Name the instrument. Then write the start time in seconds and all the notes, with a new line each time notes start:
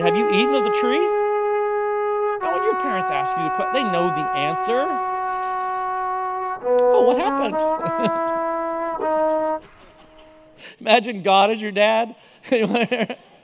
trombone
0.00 G#4
2.40 F#4
6.61 B3
7.22 C#4
7.51 D#4
7.80 E4
9.01 D#4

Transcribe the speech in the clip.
Have you eaten of the tree? Now, when your parents ask you the question, they know the answer. oh, what happened? Imagine God as your dad.